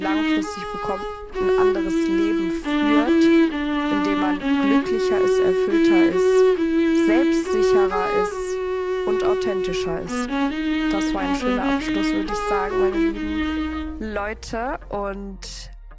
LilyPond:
\new Staff \with { instrumentName = "viola" } { \time 4/4 \tempo 4 = 137 dis'4 gis'2 fis'4 | e'2 d'4 e'4 | d'2 cis'4 fis'4~ | fis'4 e'4 fis'4 e'4~ |
e'4 fis'4 gis'4 fis'4~ | fis'2. b8 cis'8 | dis'4. cis'8 b8 cis'8 dis'4 | gis'4 fis'8 e'8 dis'2 | }